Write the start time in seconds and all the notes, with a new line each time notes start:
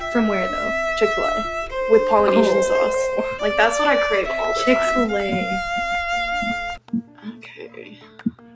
0.00 E5
1.69 C5
3.38 D5
4.25 E5
5.08 F5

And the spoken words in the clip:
From where though? Chick Fil A with Polynesian Oh. sauce. Like that's what I crave all the Chick time. Fil A. Okay.